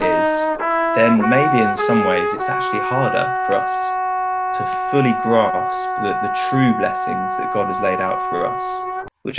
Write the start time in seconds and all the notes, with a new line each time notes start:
0.00 D#4
0.59 E4
1.20 F#4
1.77 G#4
2.38 F#4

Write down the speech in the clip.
is, then maybe in some ways it's actually harder for us to fully grasp the, the true blessings that God has laid out for us, which